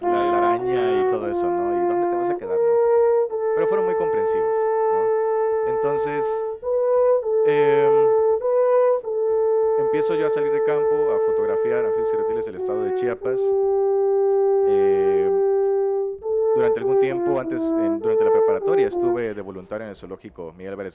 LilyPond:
\new Staff \with { instrumentName = "horn" } { \time 4/4 \tempo 4 = 100 f'4 fis'4 f'2 | ais'4. a'2~ a'8~ | a'2. b'4 | a'2 b'4 a'4~ |
a'1~ | a'4 fis'4 g'2~ | g'2. a'4 | g'8 f'8 e'4 a'4 g'8 f'8 | }